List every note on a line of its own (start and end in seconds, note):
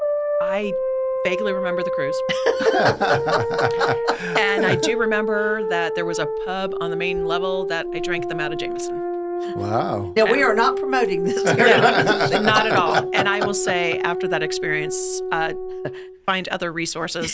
0.00 0.60 D5
0.62 2.98 C5
2.98 4.18 A#4
4.19 6.59 A4
6.59 7.78 G4
7.78 10.18 F4
10.19 12.59 G4
12.59 16.19 F#4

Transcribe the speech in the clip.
I vaguely remember the cruise, and I do remember that there was a pub on the main level that I drank them out of Jameson. wow. Now we are not promoting this. No, not at all. And I will say, after that experience, uh, find other resources.